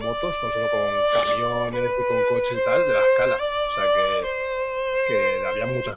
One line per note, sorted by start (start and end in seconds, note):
0.00 1.69 D5
1.72 2.55 B4
2.55 3.39 C5
3.39 4.23 D5
4.23 5.92 C5